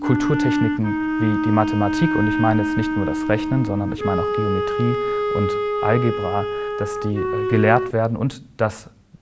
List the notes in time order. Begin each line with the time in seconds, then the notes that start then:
0.00 D4
0.81 D#4
3.98 G#4
7.12 F#4